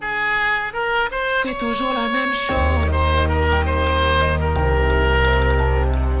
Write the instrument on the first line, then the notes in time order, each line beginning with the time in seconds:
oboe
0.01 G#4
0.73 A#4
1.11 C5
1.45 C#5
2.91 C5
3.28 A#4
3.66 C5
4.39 A#4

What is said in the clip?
C'est toujours la même chose.